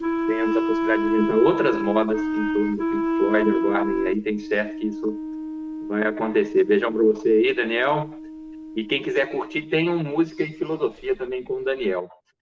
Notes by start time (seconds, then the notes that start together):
0.00 E4
2.09 D#4
2.76 E4
4.15 D#4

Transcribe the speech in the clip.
tenhamos a possibilidade de inventar outras modas em torno do Pink Floyd. Aguardem aí, tem certo que isso vai acontecer. Beijão para você aí, Daniel. E quem quiser curtir, tem um música e filosofia também com o Daniel.